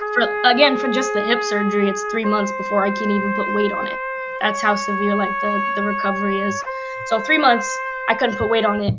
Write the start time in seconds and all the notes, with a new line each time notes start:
0.00 G#4
2.23 C5
4.40 C#5
6.65 C5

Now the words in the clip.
For again, for just the hip surgery, it's three months before I can even put weight on it. That's how severe like the the recovery is. So three months, I couldn't put weight on it.